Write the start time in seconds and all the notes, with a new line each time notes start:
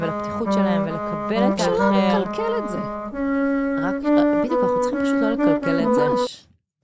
0.00 G#3
0.44 G3
0.88 G#3
1.34 G3
1.57 F3
1.77 G3
2.23 G#3
3.11 C#4
4.02 D4
4.48 B3
4.91 C#4
5.37 D4
5.61 C#4
5.82 B3